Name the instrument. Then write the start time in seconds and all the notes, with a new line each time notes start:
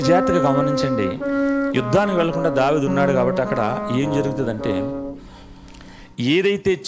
bassoon
0.00 C4
1.19 C#4
1.74 G#3
2.27 C#3
2.85 F#3
3.43 G#3
3.99 G#2
4.57 C#3